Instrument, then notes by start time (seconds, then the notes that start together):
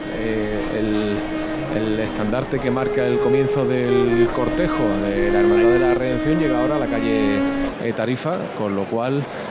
viola
0.00 D#4
2.59 G#4
3.86 G4
4.07 F4
4.30 D#4
5.15 F4
6.01 D#4
6.85 C#4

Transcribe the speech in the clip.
eh, el, el estandarte que marca el comienzo del cortejo de la Hermandad de la Redención llega ahora a la calle Tarifa, con lo cual